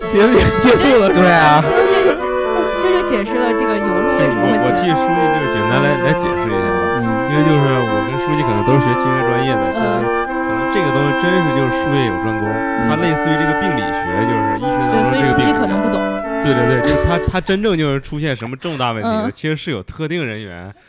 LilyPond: <<
  \new Staff \with { instrumentName = "flute" } { \time 4/4 \tempo 4 = 111 e''2 fis''4 e''4 | d''2 cis''4 d''4 | f''4 g''4 a''2 | g''2. a''4~ |
a''4 g''4 f''8 g''4.~ | g''1 | fis''4. g''8 a''4 g''4 | fis''4 e''2 d''4 | }
  \new Staff \with { instrumentName = "oboe" } { \time 4/4 cis''2 d''4 cis''4 | b'2 a'2~ | a'4 c''2~ c''8 d''16 e''16 | d''4 c''2. |
d''4. c''4 d''8 c''4~ | c''2. a'4~ | a'2. b'4 | fis'4 b'4 a'2 | }
  \new Staff \with { instrumentName = "clarinet" } { \time 4/4 a'2. g'4 | fis'4 f'4 e'4 f'4~ | f'4 e'4 f'2~ | f'4 e'8 f'8 g'8 e'8 f'4~ |
f'4. e'8 f'4 e'4~ | e'1 | d'2 e'4 d'4~ | d'2 cis'4 fis'4 | }
  \new Staff \with { instrumentName = "bassoon" } { \time 4/4 a2 d'8 cis'8 ais4 | b8 a8 gis4 a4 d4 | d'4 c'8 ais8 a8 g8 f4 | ais4 c'8 d'8 e'8 c'8 f'8 e'8 |
d'8 c'8 ais8 c'8 a8 ais8 c'4~ | c'2. cis'4 | d'2 cis'4 b4 | a4 g4 a4 d4 | }
>>